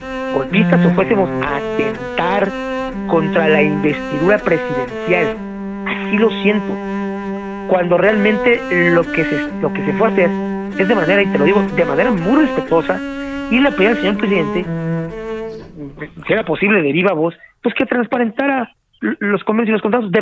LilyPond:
\new Staff \with { instrumentName = "cello" } { \time 4/4 \tempo 4 = 123 c'4 f4 c4 a4 | b4 c'4 g2 | c'4 b4 a4 g4~ | g1~ |
g8 b4 c'4 d'4 g8~ | g2 d'4 g4 | b4 c'4 cis'2 | d'4 gis4 e4 a4 | }